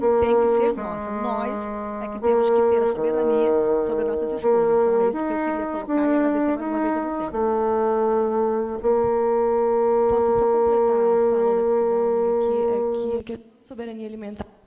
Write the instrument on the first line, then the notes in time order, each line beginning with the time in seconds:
bassoon
0.00 A#3
0.76 G#3
2.21 A#3
2.95 D#3
4.41 A#3
5.12 D#4
5.87 D4
6.59 D#4
7.32 A3
8.82 A#3